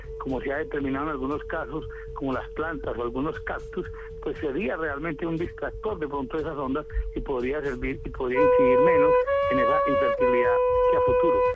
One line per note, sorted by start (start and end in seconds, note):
0.00 8.31 A4
8.33 9.24 B4
9.24 10.16 C#5
10.17 11.54 B4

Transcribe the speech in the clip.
como se ha determinado en algunos casos, como las plantas o algunos cactus, pues sería realmente un distractor de pronto de esas ondas y podría servir y podría incidir menos en esa infertilidad que a futuro.